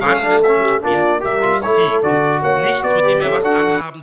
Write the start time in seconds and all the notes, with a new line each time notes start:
0.00 A3 C#4 A4 F5
0.22 D4
0.42 C#4 E5
0.60 G4
0.81 A#3 D4 F4 D5
1.20 G3 G4 A#4 E5
1.41 F4
1.61 A3 E4 A4 C#5
2.02 D3 F#4 D5
2.41 A#3 C#5 F#5
2.82 B3 B4 D5
3.02 G4
3.21 C#4 A4 E5
3.42 D4 F#4 F#5